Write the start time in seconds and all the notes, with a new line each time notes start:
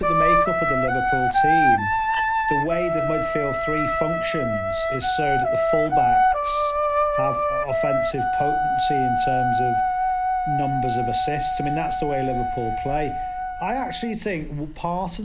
0.01 D5
0.45 E5
0.87 F#5
1.33 G5
1.77 A5
2.67 E5
5.01 F#5
5.44 E5
5.89 F#5
6.33 D5
7.67 E5
8.11 F#5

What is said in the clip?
at the makeup of the Liverpool team, the way the midfield three functions is so that the fullbacks have offensive potency in terms of numbers of assists. I mean, that's the way Liverpool play. I actually think part of